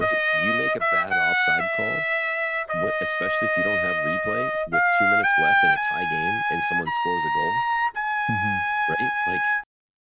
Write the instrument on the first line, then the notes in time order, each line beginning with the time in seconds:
trumpet
0.00 D#5
0.80 E5
1.10 F#5
1.59 E5
2.68 D#5
4.72 F5
5.23 G5
5.75 G#5
6.85 A#5
7.94 G#5